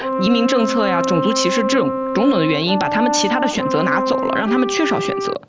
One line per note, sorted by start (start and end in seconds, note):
0.00 2.66 C4
2.66 3.55 D4
3.57 4.45 C4
4.45 5.35 G4